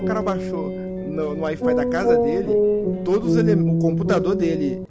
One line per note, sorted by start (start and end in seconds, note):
0.00 1.61 F#3
1.61 2.01 B3
2.03 2.44 A#3
2.45 2.83 G#3
2.83 3.23 F#3
3.23 4.04 E3
4.04 4.85 F#3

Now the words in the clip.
cara baixou no, no Wi-Fi da casa dele, todos ele, o computador dele